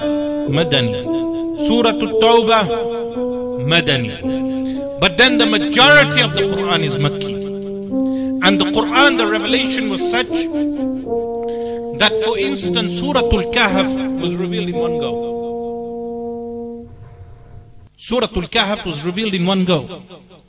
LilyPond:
\new Staff \with { instrumentName = "tuba" } { \time 4/4 \tempo 4 = 114 d'4 b4 e'4 d'4 | a4 ais4 b2 | c'4 cis'4 d'4 d4 | g2. c'4 |
d'4 e'4 c'4 f'8 e'8 | d'8 c'8 ais2 a8 g8 | f4 ais4 c'4 f4 | ais1 | }